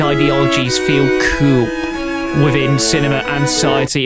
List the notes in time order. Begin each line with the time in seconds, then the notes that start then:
0.00 C#4 E4 G#4 E5
0.33 C#5
0.64 D#4 F#4 B4 F#5
1.29 E4 G#5
1.62 D#4
1.93 C#4 C#5
2.29 B3
2.59 A3 F#5
3.22 B3 D#4 B4
3.55 A4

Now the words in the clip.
ideologies feel cool within cinema and society